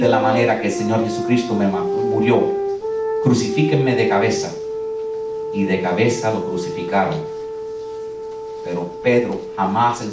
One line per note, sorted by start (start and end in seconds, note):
0.00 0.56 C4
0.59 1.70 F4
1.70 2.80 G4
2.80 3.36 A4
3.36 4.48 G4
4.49 10.09 A4